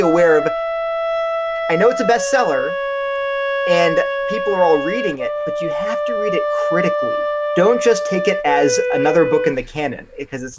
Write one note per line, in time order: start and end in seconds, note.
0.00 2.15 E5
2.15 5.14 C#5
5.18 8.45 D5
8.45 9.54 B4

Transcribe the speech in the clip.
aware of I know it's a bestseller and people are all reading it, but you have to read it critically. Don't just take it as another book in the canon because it's